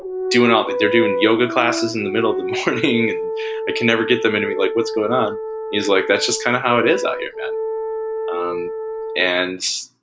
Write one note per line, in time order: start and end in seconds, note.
0.00 0.64 F#4
0.64 1.30 B4
1.33 1.97 E4
1.97 2.63 F#4
2.66 6.66 A4
6.66 7.32 B4
7.32 9.32 A4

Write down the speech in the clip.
doing all, they're doing yoga classes in the middle of the morning and I can never get them into me. Like, what's going on? He's like, that's just kind of how it is out here, man. Um, and